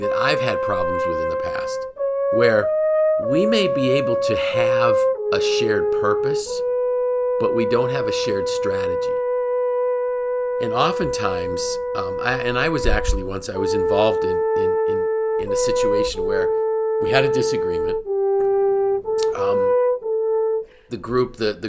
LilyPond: \new Staff \with { instrumentName = "horn" } { \time 4/4 \tempo 4 = 93 c''2. cis''4 | dis''4 cis''2 c''4 | gis'2 b'2~ | b'1~ |
b'1~ | b'4 a'2. | b'4 a'2. | g'4. a'8 b'4 a'4 | }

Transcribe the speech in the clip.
that I've had problems with in the past where we may be able to have a shared purpose, but we don't have a shared strategy. And oftentimes, um, I, and I was actually once I was involved in in in in a situation where we had a disagreement um, the group the the